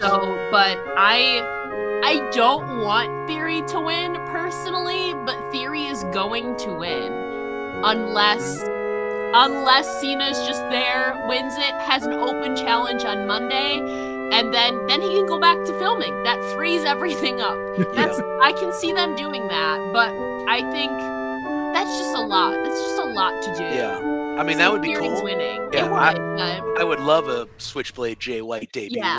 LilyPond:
<<
  \new Staff \with { instrumentName = "trumpet" } { \time 4/4 \tempo 4 = 70 fis''4 f''4 dis''4 cis''4~ | cis''1 | fis''2 e''4. fis''8 | gis''4 a''4 fis''4 g''8 fis''8 |
e''4 d''2.~ | d''2 ais''2 | a''2 g''4 a''8 g''8 | fis''4 e''4 d''4 cis''4 | }
  \new Staff \with { instrumentName = "horn" } { \time 4/4 cis''2 c''4 gis'4~ | gis'1 | fis'8 gis'8 ais'4 b'4 cis''4 | d''4 e''4 d''2~ |
d''8 c''4. b'2~ | b'4 d''2. | e''4 d''8 c''8 b'4 a'4~ | a'4 b'4 a'8 gis'8 a'4 | }
  \new Staff \with { instrumentName = "trombone" } { \time 4/4 ais'4 gis'4. fis'8 f'4~ | f'2.~ f'8 dis'8 | cis'2 gis'4 fis'4~ | fis'4 e'4 a'4 g'4~ |
g'1~ | g'4 a'4 g'2~ | g'4 fis'4 g'4 e'4 | d'4. b8 e'2 | }
  \new Staff \with { instrumentName = "tuba" } { \time 4/4 fis4 cis'4 gis4 cis4~ | cis2. cis'8 b8 | ais4 fis4 gis4 ais4 | b4 cis'4 d'8 c'8 b4 |
c'4 g2.~ | g4 fis4 g4. b8 | c'4 d'4 e'4 cis'4 | d'4 gis4 e4 a4 | }
>>